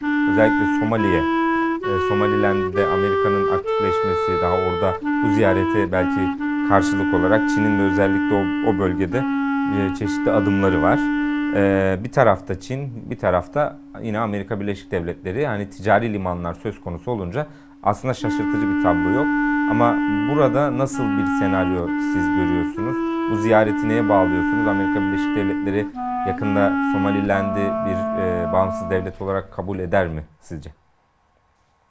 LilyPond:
\new Staff \with { instrumentName = "clarinet" } { \time 4/4 \tempo 4 = 66 d'4 e'4 fis'4 g'4 | a'4. d'8 e'8 cis'8 d'4~ | d'2 cis'4 d'4~ | d'4 cis'2.~ |
cis'1 | d'2. cis'4 | d'4 e'4 d'2~ | d'8 b8 cis'4 a2 | }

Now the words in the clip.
özellikle Somali'ye, e, Somaliland'de Amerika'nın aktifleşmesi daha orada bu ziyarete belki karşılık olarak Çin'in de özellikle o, o bölgede e, çeşitli adımları var. E, bir tarafta Çin, bir tarafta yine Amerika Birleşik Devletleri yani ticari limanlar söz konusu olunca aslında şaşırtıcı bir tablo yok. Ama burada nasıl bir senaryo siz görüyorsunuz? Bu ziyareti neye bağlıyorsunuz? Amerika Birleşik Devletleri yakında Somaliland'i bir e, bağımsız devlet olarak kabul eder mi sizce?